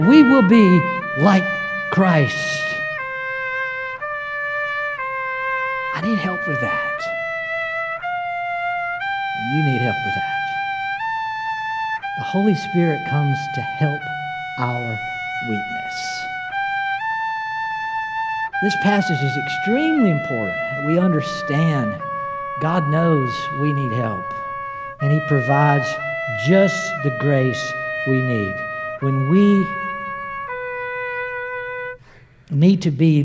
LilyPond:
\new Staff \with { instrumentName = "trumpet" } { \time 4/4 \tempo 4 = 60 ais'8 c''8 d''4 dis''4 c''4 | d''4 c''4 d''4 e''4 | f''4 g''2 a''4 | g''2 fis''2~ |
fis''8 g''8 a''4. g''8 fis''4 | e''4 d''4 cis''2~ | cis''4 dis''4 e''4 dis''4~ | dis''4 cis''4. b'4. | }